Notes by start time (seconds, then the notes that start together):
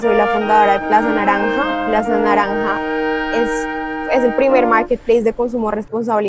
0.00 A#3 A#4 D5 F5
0.40 D#3 D#5 G5
0.79 D#4 A#4
1.01 D4
1.21 C4 C5
1.39 A#3
1.62 G#3 F5
2.03 A#3 D4 A#4
2.41 D#3 D#4 G5
4.07 D#4
4.47 D4 F4 F5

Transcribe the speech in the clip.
soy la fundadora de Plaza Naranja. Plaza Naranja es, es el primer marketplace de consumo responsable